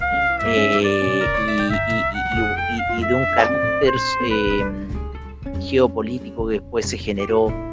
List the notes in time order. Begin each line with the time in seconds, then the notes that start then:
0.00 F5
0.38 E5
0.83 D5
1.69 E5
2.14 F#5
2.57 G5
2.78 F5
3.01 E5
3.42 D5
3.86 C5
4.29 B4